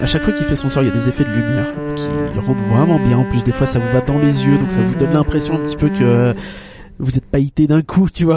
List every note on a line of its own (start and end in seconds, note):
0.00 0.56 D4
0.56 1.14 C#4
1.15 1.73 D4
1.73 2.31 D3
2.31 3.48 G3
3.49 3.75 C4
3.75 4.05 B3
4.09 4.34 A3
4.34 4.63 G3
4.63 4.92 F#3
4.94 5.23 E3
5.25 5.78 D3
5.78 6.36 G3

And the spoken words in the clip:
À chaque fois qu'il fait son sort il y a des effets de lumière qui rendent vraiment bien. En plus des fois ça vous va dans les yeux donc ça vous donne l'impression un petit peu que euh, vous êtes pailleté d'un coup tu vois.